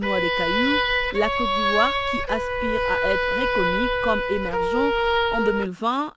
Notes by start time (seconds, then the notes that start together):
0.02 B4
1.14 C#5
2.27 B4
4.52 A#4